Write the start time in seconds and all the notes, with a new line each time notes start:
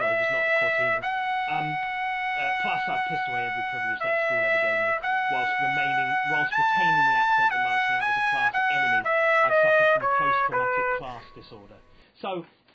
0.00 E5
1.02 F#5
4.00 E5
5.02 F#5
6.50 A5
7.50 F#5
8.00 G#5
8.53 F#5
9.04 E5
9.49 D#5
10.01 C#5
10.52 B4